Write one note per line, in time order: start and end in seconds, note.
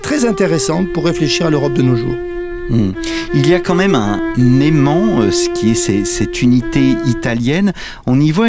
0.00 0.72 G4
0.72 2.92 F4
2.94 3.28 E4
3.28 3.64 F4
3.65 4.02 G4
4.04 4.39 E4
4.39 6.58 F4
6.60 7.33 E4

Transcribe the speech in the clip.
très intéressante pour réfléchir à l'Europe de nos jours. Hmm. Il y a quand même un aimant, euh, ce qui est cette unité italienne. On y voit